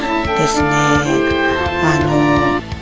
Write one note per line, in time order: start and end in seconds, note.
0.00 0.52 C#4
0.00 0.25 E4
0.00 0.54 E5
0.00 0.26 A5
0.25 1.02 A4
0.25 0.52 G5
0.53 1.05 D4
0.53 1.05 D5
0.53 1.06 F5
1.05 1.56 E4
1.05 1.57 G4
1.05 2.08 C5
1.05 1.54 G5
1.54 1.80 F4
1.54 2.60 F4
1.54 2.06 A5
1.80 2.06 E4
2.07 2.60 D4
2.07 2.60 D5
2.07 2.59 A#5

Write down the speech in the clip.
ですね。あの